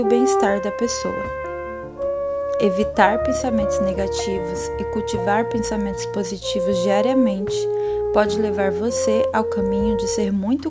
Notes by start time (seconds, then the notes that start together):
0.01 G4
0.46 C5
1.95 C#5
2.94 D#5
3.44 C#5
3.93 A#4
6.42 C5
7.37 G#4
8.86 C5
9.33 A#4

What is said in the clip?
o bem-estar da pessoa. Evitar pensamentos negativos e cultivar pensamentos positivos diariamente pode levar você ao caminho de ser muito